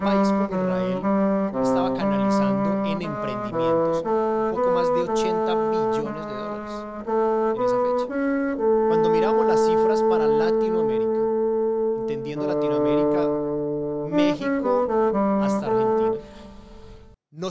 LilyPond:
\new Staff \with { instrumentName = "bassoon" } { \time 4/4 \tempo 4 = 119 g4 fis4 g4 c4 | g2 gis4 e4 | a4 b4 a2 | gis2 a4 b4 |
cis'4 a2.~ | a1~ | a8 d2.~ d8 | d'8 cis'8 b8 a8 g4 a4 | }